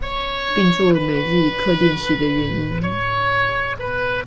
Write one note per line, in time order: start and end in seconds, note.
0.02 0.94 C#5
0.94 2.81 B4
2.82 3.76 C#5
3.79 4.24 B4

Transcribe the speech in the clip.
并做每日一课练习的原因。